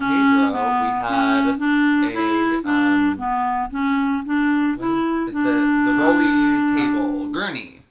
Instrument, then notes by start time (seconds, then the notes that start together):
clarinet
0.00 C#4
0.52 B3
1.08 C#4
1.58 D4
2.12 E4
2.63 D4
3.17 B3
3.70 C#4
4.25 D4
4.78 E4
5.30 D4